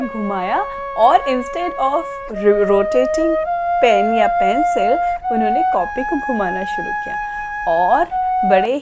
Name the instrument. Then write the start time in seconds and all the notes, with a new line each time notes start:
flute
0.00 C#5
2.32 D#5
3.45 F5
5.21 F#5
5.75 G#5
8.09 F#5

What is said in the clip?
घुमाया और इंस्टेड ऑफ़ रोटेटिंग पेन या पेंसिल उन्होंने कॉपी को घुमाना शुरू किया और बड़े